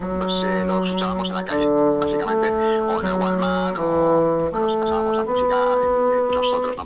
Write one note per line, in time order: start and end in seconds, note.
0.00 1.48 F#3
1.48 2.23 D3
2.25 3.00 A3
3.01 3.76 F#3
3.76 4.51 E3
4.52 5.25 A3
5.25 6.75 B3